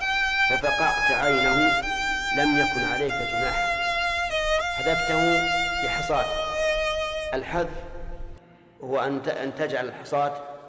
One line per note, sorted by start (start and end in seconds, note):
0.00 0.61 G5
0.63 1.22 G#5
1.22 1.82 F5
1.82 3.04 G5
3.08 4.30 F5
4.30 4.60 D#5
4.60 6.13 F5
6.13 7.36 D#5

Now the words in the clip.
ففقعت عينه لم يكن عليك جناح. حذفته بحصاة. الحذف هو أن أن تجعل الحصاة